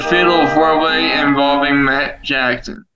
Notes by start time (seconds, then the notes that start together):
0.00 D#3 A#3 G4 D#5
0.87 G#3 C4 G#4
1.30 C#3 C#4 F5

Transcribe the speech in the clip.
fatal four way involving Matt Jackson.